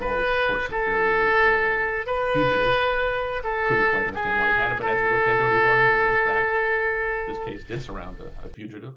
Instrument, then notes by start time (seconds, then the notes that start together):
oboe
0.00 B4
0.71 A4
2.06 B4
3.43 A4
4.14 G#4
4.81 A4